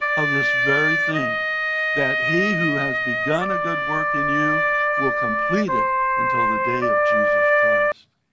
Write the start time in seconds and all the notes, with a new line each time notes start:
0.01 D5
1.13 D#5
3.40 D5
5.68 C5
6.81 D5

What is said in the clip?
of this very thing that he who has begun a good work in you will complete it until the day of Jesus Christ.